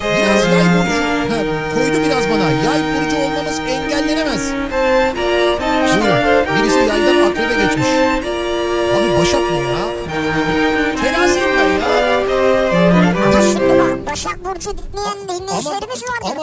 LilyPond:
<<
  \new Staff \with { instrumentName = "violin" } { \time 4/4 \tempo 4 = 137 dis''4 f''2 g''4~ | g''1~ | g''2~ g''8. a''4 ais''16~ | ais''8. a''8 g''8 f''4 g''8 a''8 ais''16~ |
ais''8. g''4 a''4 ais''4~ ais''16~ | ais''2. g''4~ | g''4 gis''4 g''4 f''4 | dis''4 d''8 dis''16 f''16 d''4 c''4 | }
  \new Staff \with { instrumentName = "violin" } { \time 4/4 c''2 ais'2~ | ais'1~ | ais'2~ ais'8. c''4 d''16~ | d''8. dis''4 d''8 c''8 ais'8 c''8 d''16~ |
d''8. ais'4 c''4 d''4~ d''16~ | d''2. ais'4~ | ais'4 c''2 d''4 | c''4. b'16 a'16 b'4 g'4 | }
  \new Staff \with { instrumentName = "viola" } { \time 4/4 gis'2 d'4 dis'4~ | dis'1~ | dis'2.~ dis'8. f'16~ | f'8. dis'4 ais'8 a'8 g'4 f'16~ |
f'8. dis'2 f'4~ f'16~ | f'2. dis'4~ | dis'4. f'8 g'4 gis'8 g'8~ | g'4 gis'8 d'8 g'8 f'8 e'4 | }
  \new Staff \with { instrumentName = "cello" } { \time 4/4 gis8 g8 f4 ais4 dis4~ | dis1~ | dis8. dis'4 cis'4 c'4 ais16~ | ais8. c'4 d'4 dis'4 d'16~ |
d'8. dis'8 d'8 c'4 ais4~ ais16~ | ais2. dis4 | dis'8 d'8 c'8 d'8 dis'4 b4 | c'4 f4 g4 c4 | }
>>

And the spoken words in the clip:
Biraz yay burcu he, koydu biraz bana. Yay burcu olmamız engellenemez. Buyurun. Birisi yaydan akrebe geçmiş. Abi Başak ne ya? Teraziyim ben ya. Ama şimdi bak Başak Burcu dinleyen dinleyicilerimiz ama- vardır.